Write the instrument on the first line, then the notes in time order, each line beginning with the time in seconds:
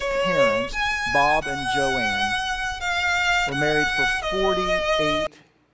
violin
0.00 C#5
0.72 G#5
1.41 F#5
2.80 F5
3.51 F#5
4.22 D#5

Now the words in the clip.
parents, Bob and Joanne, were married for 48